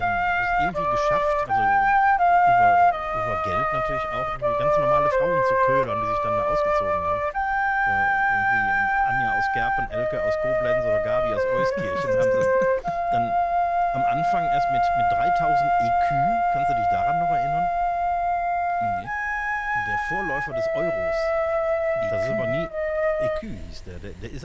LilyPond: \new Staff \with { instrumentName = "flute" } { \time 4/4 \tempo 4 = 82 f''4 d''4 g''4 f''4 | dis''2 d''4 c''4 | d''2 g''2~ | g''4. dis''2 c''8 |
cis''8 c''4 f''2~ f''8~ | f''1~ | f''2 gis''2 | e''2. dis''4 | }